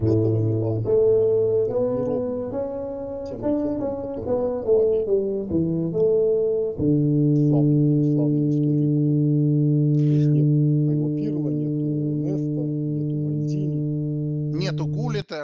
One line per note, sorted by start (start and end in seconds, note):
0.00 0.83 A2
0.85 1.69 A3
1.69 2.51 B3
2.51 3.36 C#4
3.42 3.79 D4
3.79 4.21 C#4
4.26 4.65 B3
4.65 5.06 A3
5.06 5.49 G3
5.50 5.92 E3
5.92 6.76 A3
6.78 15.22 D3